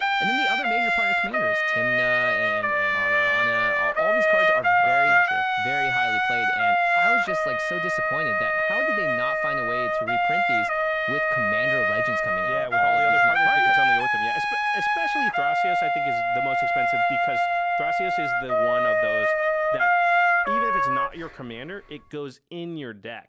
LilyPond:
\new Staff \with { instrumentName = "trumpet" } { \time 4/4 \tempo 4 = 91 g''4 f''4 dis''2 | d''2 dis''4 f''4 | fis''2 f''4 dis''4~ | dis''2.~ dis''16 f''8.~ |
f''16 dis''2. f''8.~ | f''16 g''4 gis''2 f''8.~ | f''1 | dis''2 f''4 cis''4 | }